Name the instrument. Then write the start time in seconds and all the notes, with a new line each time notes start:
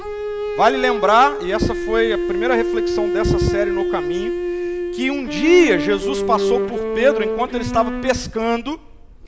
viola
0.00 G#4
1.49 F4
5.26 D4
6.00 G3
6.72 A3
7.51 B3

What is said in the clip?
Vale lembrar, e essa foi a primeira reflexão dessa série no caminho, que um dia Jesus passou por Pedro enquanto ele estava pescando,